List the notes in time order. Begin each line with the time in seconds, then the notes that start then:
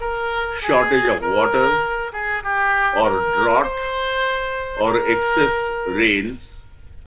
0.00 A#4
0.62 G#4
1.21 A#4
2.12 G#4
2.43 G4
3.03 A#4
3.62 C5
4.85 A#4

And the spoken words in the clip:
shortage of water or drought or excess rains